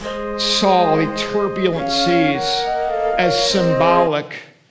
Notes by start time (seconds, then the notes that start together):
0.00 G#3 G#4 C5 D#5
1.73 C#4 C#5 F5
2.32 A#3 A#4 F#5
2.64 D#5
2.89 A4 F5
3.19 A#4 C#5
3.50 C4 C5 D#5
3.79 G#4